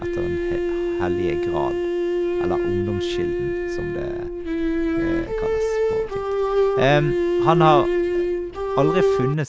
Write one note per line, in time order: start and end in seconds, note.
0.00 4.45 F4
4.45 5.26 E4
5.27 6.08 A4
6.09 6.88 G4
6.88 8.50 F4
8.54 9.34 G4